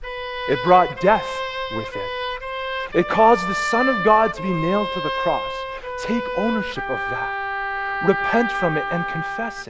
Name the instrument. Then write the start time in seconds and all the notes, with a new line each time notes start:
oboe
0.02 B4
0.95 C5
1.91 B4
2.40 C5
2.91 D5
4.35 C5
5.82 B4
6.75 G4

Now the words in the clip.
it brought death with it. It caused the Son of God to be nailed to the cross. Take ownership of that. Repent from it and confess